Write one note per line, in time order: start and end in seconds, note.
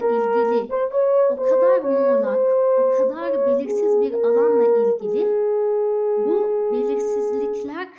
0.00 0.68 A#4
0.69 0.91 C5
0.91 1.36 C#5
1.37 1.81 C5
1.81 2.23 C#5
2.23 3.14 C5
3.18 3.63 C#5
3.65 4.10 G#4
4.10 4.99 A#4
4.99 7.72 G#4